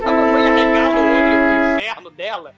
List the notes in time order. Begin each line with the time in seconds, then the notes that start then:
0.00 C4 E4 A4 E5
0.91 C#4 G#4